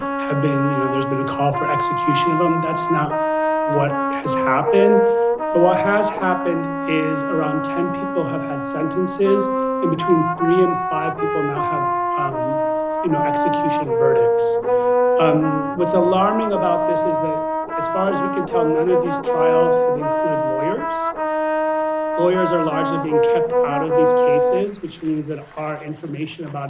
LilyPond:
\new Staff \with { instrumentName = "trombone" } { \time 4/4 \tempo 4 = 78 cis'2 f'2 | dis'4 cis'8 c'8 ais4 dis'4 | cis'1 | c'4 f'8 fis'4 gis'8 f'4 |
dis'4 d'4 ais4 b4 | cis'8 dis'8 e'8 dis'4. e'8 cis'8 | ais8 b16 cis'16 b4 dis'4 e'8 dis'8~ | dis'4 e'8 cis'8 ais8 b16 cis'16 b4 | }